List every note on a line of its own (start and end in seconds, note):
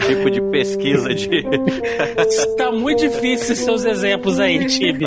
0.00 1.42 G3
1.44 1.79 C4
1.79 2.14 A#3
2.14 2.85 A3
2.89 3.57 A#3
3.57 4.28 B3
4.28 4.99 C4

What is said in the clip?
tipo de pesquisa de. Está muito difícil seus exemplos aí, Tibi.